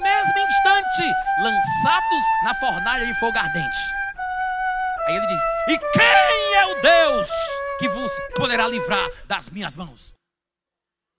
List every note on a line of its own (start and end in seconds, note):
0.00 0.81 G5
0.81 1.23 F#5
1.24 1.66 G5
1.66 2.48 A5
2.48 4.14 G5
4.15 4.97 F#5
4.97 5.80 E5
5.81 6.64 D5
6.66 7.05 C#5
7.05 7.26 D5
7.28 7.47 E5
7.47 8.30 C#5
8.31 9.14 B4